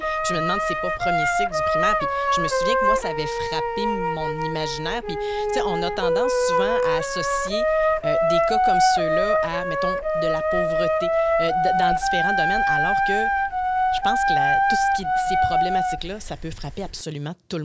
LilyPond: \new Staff \with { instrumentName = "flute" } { \time 4/4 \tempo 4 = 120 dis''2 f''4 dis''4 | cis''4 c''4 ais'2~ | ais'2 gis'2 | b'2 cis''4 dis''4 |
e''4 fis''4 dis''4 cis''4 | dis''2 e''4 fis''4 | g''2. fis''4 | g''2 fis''2 | }